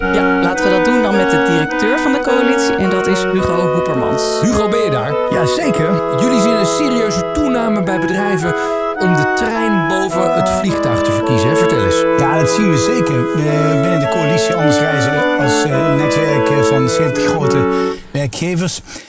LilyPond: <<
  \new Staff \with { instrumentName = "clarinet" } { \time 4/4 \tempo 4 = 107 fis''1~ | fis''2 dis''2~ | dis''2 e''2~ | e''2 gis''4 fis''8 e''8 |
fis''4 gis''4 e''4 d''4 | cis''4 b'2. | e''2 fis''2 | e''8 d''8 cis''4 b'4 a'4 | }
  \new Staff \with { instrumentName = "clarinet" } { \time 4/4 ais'4 b'4 cis''4 b'4 | cis''4 ais'4 b'2~ | b'1~ | b'1~ |
b'1~ | b'8 a'4. gis'2 | a'4 cis''4 d''4. cis''8 | b'4. a'4 gis'8 fis'4 | }
  \new Staff \with { instrumentName = "clarinet" } { \time 4/4 cis'4 dis'4 cis'4 dis'4 | cis'4 fis'2. | gis'4 a'8 fis'8 gis'2~ | gis'2 e'8 fis'8 gis'4 |
fis'4 e'4 b4 e'4~ | e'1~ | e'4 a'2 d'4 | e'2~ e'8 d'8 cis'4 | }
  \new Staff \with { instrumentName = "bassoon" } { \time 4/4 fis4 b4 ais4 b4 | ais4 gis8 fis8 b4 a4 | gis4 b4 e2~ | e2. e'4 |
dis'4 e'4 e8 fis8 gis4 | a4 e2. | cis'4 a4 d'8 cis'8 b8 a8 | gis4 a4 e4 fis4 | }
>>